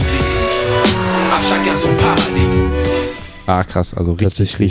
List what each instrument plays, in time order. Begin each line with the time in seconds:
0.00 cello A#3, viola F#4, violin C#5 F#5
0.46 cello B3, violin D5
0.66 violin B4
0.88 cello F#3, violin A#4 C#5
1.13 viola E4
1.35 cello G3, viola D4, violin B4
1.79 cello E3, viola E4, violin G4
2.01 viola D4
2.22 cello F#3, viola C#4, violin F#4 A#4
2.69 cello B2, viola D4, violin B4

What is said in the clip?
À chacun son paradis. Ah, krass, also richtig, Tatsächlich.